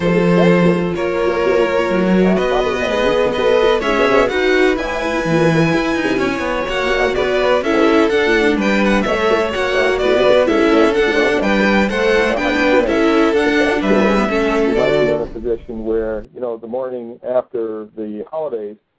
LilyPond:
<<
  \new Staff \with { instrumentName = "violin" } { \time 4/4 \tempo 4 = 126 c''2 cis''2~ | cis''4 dis''2 b'4 | e''4 fis''4 gis''2~ | gis''2 fis''4 d''4 |
e''4 fis''4 g''8 fis''8 e''4 | fis''4 d''4 e''4 fis''4 | g''4 fis''4 g''4 e''4 | fis''4 e''2 d''4 | }
  \new Staff \with { instrumentName = "violin" } { \time 4/4 a'2 ais'2~ | ais'4 b'2 dis''4 | cis''4 b'2.~ | b'4 cis''2 b'4 |
a'2 b'4 cis''4~ | cis''4 b'4 a'2 | b'4 c''4 b'4 a'4~ | a'4 b'4 a'2 | }
  \new Staff \with { instrumentName = "viola" } { \time 4/4 f'1 | fis'2 gis'4 a'4 | gis'4 fis'4 e'2~ | e'2 fis'2 |
e'4 d'2 a'4 | fis'2 e'4 d'4~ | d'4 a'4 d'4 e'4 | d'4. cis'16 b16 cis'4 fis'4 | }
  \new Staff \with { instrumentName = "cello" } { \time 4/4 f2 ais2 | fis4 b2. | cis'4 dis'4 e'4 e4 | e'8 dis'8 cis'8 b8 ais4 b4 |
cis'4 d'4 g4 a4 | ais4 b4 cis'4 d'4 | g4 a4 b4 cis'4 | d'4 g4 a4 d4 | }
>>